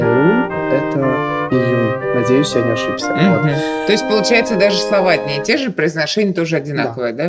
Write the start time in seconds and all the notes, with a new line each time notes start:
0.00 G3 D4 G4 A#4
0.24 F3
0.49 D#3 D#4 C5
1.00 D3 F4 A4 D5
1.27 B4
1.49 C3 G4 C5 D#5
2.00 G3 B4 D5
2.48 C4 C5 D#5
2.99 D4 F4 A#4 F5
3.50 D#4 G5
3.98 C4 C5
4.45 G#3 G#5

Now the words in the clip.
Элул это июнь. Надеюсь, я не ошибся. Вот. Мгм. То есть, получается, даже слова одни и те же, произношение тоже одинаковое, да?